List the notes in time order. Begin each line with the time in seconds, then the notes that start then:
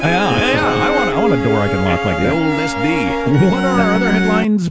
0.00 C4 D#4 G#4 G#5
0.57 F#5
1.12 C#4 F5
2.22 A#3 A#4
3.33 F#3 F#5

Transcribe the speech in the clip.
yeah, yeah, yeah. I want, I want a door I can lock like The that. old SD. What are our other headlines?